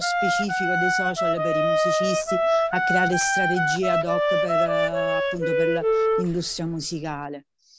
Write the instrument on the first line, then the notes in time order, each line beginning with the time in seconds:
clarinet
0.00 F5
0.47 F#5
1.16 E5
1.35 D#5
2.25 E5
2.70 F#5
3.11 G5
3.55 F#5
3.81 E5
4.05 D5
4.47 E5
4.67 D5
4.92 C#5
5.39 B4
5.80 A4